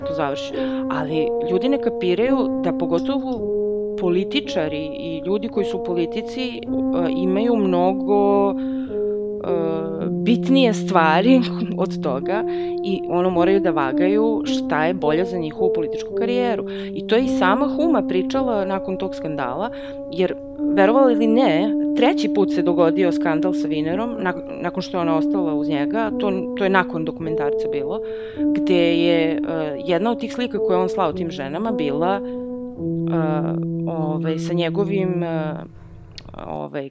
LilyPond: \new Staff \with { instrumentName = "tuba" } { \time 4/4 \tempo 4 = 54 cis'8 c'8 ais4 c'4 gis4 | cis'4 ais4 c'2 | gis8 g8 f2 f'4 | e'8 d'8 c'8 ais8 a8 g4 c'8~ |
c'8 cis'2 d'4.~ | d'4. cis'4 d'4 b8~ | b8 a4 d'4 cis'4 a8 | fis8 b4 e2~ e8 | }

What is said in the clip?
to završiš. Ali ljudi ne kapiraju da pogotovo političari i ljudi koji su u politici uh, imaju mnogo uh, bitnije stvari od toga i ono moraju da vagaju šta je bolje za njihovu političku karijeru. I to je i sama Huma pričala nakon tog skandala, jer verovali ili ne, treći put se dogodio skandal sa Vinerom, nak nakon što je ona ostala uz njega, to, to je nakon dokumentarca bilo, gde je uh, jedna od tih slika koje on slao tim ženama bila uh, ovaj, sa njegovim uh, ovaj,